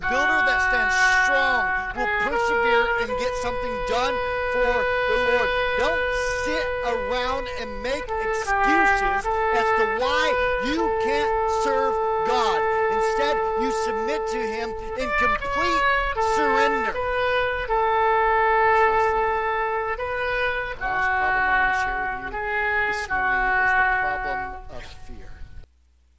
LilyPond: \new Staff \with { instrumentName = "oboe" } { \time 4/4 \tempo 4 = 78 fis'2~ fis'8 gis'8 ais'4 | b'1~ | b'2~ b'8 a'8 g'4 | a'4 b'4 a'2~ |
a'2.~ a'8 d''8 | cis''4 a'4 b'4 a'4~ | a'2 b'4 fis'4~ | fis'4 gis'4 fis'2 | }